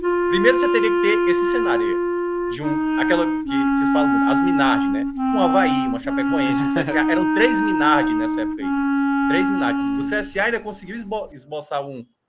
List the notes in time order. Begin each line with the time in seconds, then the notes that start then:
0.00 F4
2.59 D#4
3.44 C#4
5.13 C4
6.04 C#4
6.86 D#4
8.57 C#4